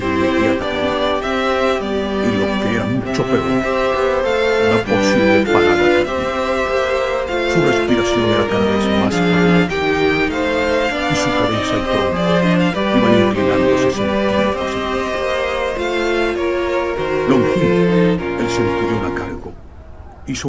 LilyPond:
<<
  \new Staff \with { instrumentName = "violin" } { \time 4/4 \tempo 4 = 99 c''4 d''4 e''4 d''4~ | d''4 e''2 f''4 | g''4 f''4 e''2 | f''4 d''4 dis''4 f''4 |
g''4 f''2 dis''4 | d''8 dis''16 f''16 d''4 c''4 d''4 | dis''2 f''4 cis''4 | c''2 ais'2 | }
  \new Staff \with { instrumentName = "violin" } { \time 4/4 g'1~ | g'2 c''2 | b'4 a'8 b'8 c''2~ | c''4 ais'2 gis'4 |
g'4 c''4 d''4. c''8~ | c''4 b'4 g'4 b'4 | c''2. ais'4~ | ais'4 a'4 f'2 | }
  \new Staff \with { instrumentName = "viola" } { \time 4/4 e'4 d'4 c'4 b4~ | b4 c'4 g'4 a'4 | d'8 e'8 f'4 g'2 | f'2 ais8 c'8 d'4 |
dis'2 d'4 dis'8 g'8 | gis'8 d'8 g'8 f'8 dis'4 g'4~ | g'2 f'2 | fis'4 f'8 dis'8 cis'2 | }
  \new Staff \with { instrumentName = "cello" } { \time 4/4 c'4 b4 c'4 g4~ | g4 c4 c'8 b8 a4 | g4 d'4 c'4 ais4 | a4 ais8 gis8 g4 f4 |
dis4 a4 b4 c'4 | f4 g4 c4 g4 | c'4 ais4 a4 ais4 | dis4 f4 ais,2 | }
>>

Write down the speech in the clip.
inmediata caída. Y lo que era mucho peor, una posible parada cardíaca. Su respiración era cada vez más fatigosa y su cabeza y tronco iban inclinándose centímetro a centímetro. Longino, el centurión a cargo, hizo